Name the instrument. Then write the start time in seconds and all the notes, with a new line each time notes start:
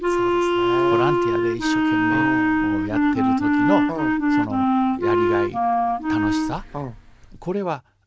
clarinet
0.00 F4
1.58 D#4
2.89 D4
3.14 C4
3.38 D4
3.94 D#4
4.19 D4
4.47 C4
4.98 F4
5.49 A#3
5.99 D#4